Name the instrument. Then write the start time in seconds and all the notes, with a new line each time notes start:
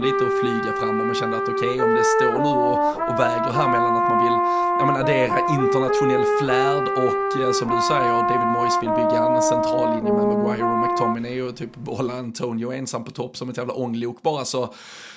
trombone
0.00 G4
1.78 A4
2.36 D4
2.97 E4
3.53 F4
4.99 D#4
5.28 F4
5.57 G4
5.87 G#4
6.47 G4
7.67 F4
8.84 D#4
10.01 G#3
10.58 F4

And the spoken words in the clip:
lite att flyga fram och man kände att okej okay, om det står nu och, och väger här mellan att man vill ja, men addera internationell flärd och eh, som du säger David Moyes vill bygga en central linje med Maguire och McTominay och typ behålla Antonio ensam på topp som ett jävla ånglok bara så